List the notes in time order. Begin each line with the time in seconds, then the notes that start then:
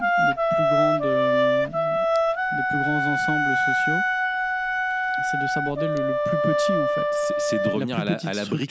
0.00 F5
0.36 E5
0.99 D5
1.72 E5
2.35 F#5
5.75 D5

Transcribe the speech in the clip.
des plus grandes, des plus grands ensembles sociaux, c'est de s'aborder le, le plus petit en fait. C'est de revenir à la, à la brique.